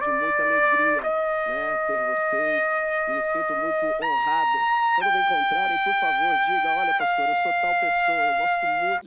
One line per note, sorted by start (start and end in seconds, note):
0.00 1.00 D5
1.03 4.01 D#5
4.01 5.01 A#5
5.01 7.00 G5
7.00 9.00 F5